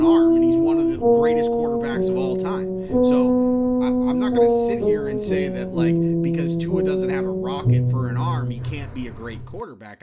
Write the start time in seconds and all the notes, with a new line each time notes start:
0.00 E4
1.00 A#3
1.94 F#3
2.91 B3
4.32 A#3
4.80 G#3
5.27 F#3
5.74 E3
6.69 F#3
7.65 B2